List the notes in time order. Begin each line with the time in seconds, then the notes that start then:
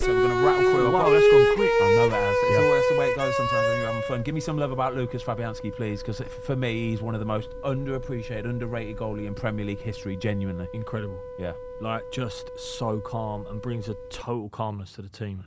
0.02 F#4
1.04 G#4
1.57 A#4
2.11 B4
3.19 C#5
4.23 B4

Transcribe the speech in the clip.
So we're going to rattle through. Oh, I've wow, got- that's gone quick. I know it has. It's Yeah. all, that's the way it goes sometimes when you're having fun. Give me some love about Lucas Fabianski, please, because for me, he's one of the most underappreciated, underrated goalie in Premier League history, genuinely. Incredible. Yeah. Like just so calm and brings a total calmness to the team.